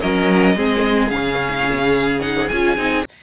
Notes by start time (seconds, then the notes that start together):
0.00 F#3 C#4 A#4 D#5
0.56 G#3 C4 G#4
1.09 C#3 C#4 F5
2.21 D#4 F#5
2.48 C#4 F4 G#5
2.76 C4 D#4